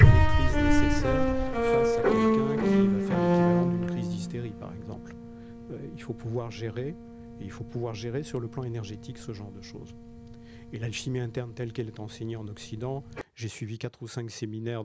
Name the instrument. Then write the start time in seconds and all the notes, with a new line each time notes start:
double bass
0.02 D#4
0.52 D4
1.02 C4
1.53 A#3
2.07 A3
2.61 G3
3.11 F3
4.13 A#3